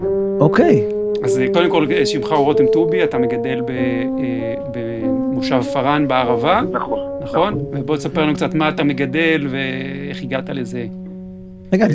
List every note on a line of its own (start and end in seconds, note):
0.00 0.59 G3
0.59 1.21 G#3
1.23 1.85 G3
1.85 2.48 G#3
2.51 3.12 A3
3.12 3.74 A#3
3.76 4.38 C4
4.38 5.00 C#4
5.01 5.62 C4
5.62 6.23 C#4
6.23 6.54 A#3
6.60 6.86 F#3
6.86 7.48 C#4
7.53 8.12 C#3
8.12 11.86 F#3